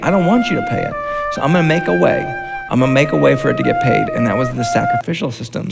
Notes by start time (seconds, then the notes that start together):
0.02 F5
0.90 D5
1.35 G5
2.75 D#5
3.62 F5
4.06 D#5
4.57 F5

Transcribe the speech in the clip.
I don't want you to pay it. So I'm going to make a way. I'm gonna make a way for it to get paid. And that was the sacrificial system.